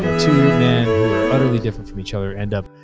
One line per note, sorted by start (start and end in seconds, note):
0.00 0.83 E3
0.00 0.84 B3
0.00 0.82 G#4
0.00 0.82 E5
0.82 1.66 A3
0.82 1.22 A3
0.82 1.67 E4
0.82 1.64 C#5
1.22 1.64 B3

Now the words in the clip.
where two men who are utterly different from each other end up